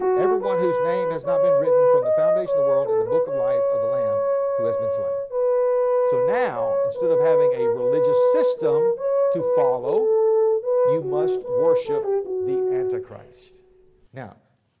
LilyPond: \new Staff \with { instrumentName = "horn" } { \time 4/4 \tempo 4 = 147 fis'4 b'2 cis''4 | b'4 dis''4 cis''4 a'8 b'8 | cis''1~ | cis''4 b'2. |
cis''4 b'4. ais'8 b'4~ | b'4 ais'4 cis''4 b'4 | a'2 b'4 fis'4 | b'4 a'8 g'8 fis'2 | }